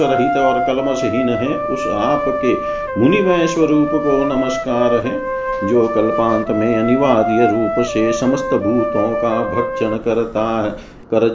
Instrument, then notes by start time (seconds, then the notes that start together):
flute
0.00 F5
0.75 E5
1.44 D5
2.86 C5
3.60 D5
4.29 E5
4.66 D5
5.04 C5
5.73 D5
6.45 E5
7.17 F5
7.52 E5
7.87 D5
8.24 C5
8.60 D5
9.30 C5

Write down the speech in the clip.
रहित और कलमशहीन है, उस आपके मुनिमय स्वरूप को नमस्कार है। जो कल्पांत में अनिवार्य रूप से समस्त भूतों का भक्षण करता है, कर